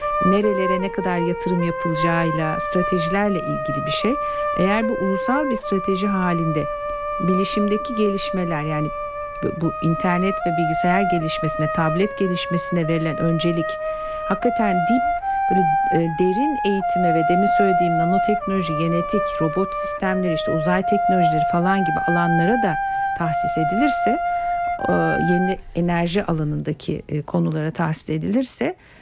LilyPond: \new Staff \with { instrumentName = "flute" } { \time 4/4 \tempo 4 = 75 d''8 c''8 ais'4 c''4 d''4 | dis''4 d''4 c''4 d''4~ | d''1 | dis''4 f''4 dis''4 cis''4 |
dis''2 f''4 g''4 | gis''4 f''2 d''4~ | d''4 dis''4 f''4 g''4~ | g''4 f''2 g''4 | }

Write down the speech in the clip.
nerelere ne kadar yatırım yapılacağıyla stratejilerle ilgili bir şey. Eğer bu ulusal bir strateji halinde bilişimdeki gelişmeler yani bu- internet ve bilgisayar gelişmesine, tablet gelişmesine verilen öncelik hakikaten dip böyle e, derin eğitime ve demin söylediğim nanoteknoloji, genetik, robot sistemleri, işte uzay teknolojileri falan gibi alanlara da tahsis edilirse, e, yeni enerji alanındaki e, konulara tahsis edilirse